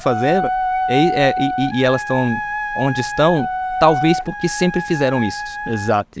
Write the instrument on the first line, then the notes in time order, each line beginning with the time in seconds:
flute
0.00 F#5
1.69 G#5
3.37 F#5
4.24 G#5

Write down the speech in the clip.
fazendo. E, é, e- e- elas estão onde estão, talvez porque sempre fizeram isso, Exato.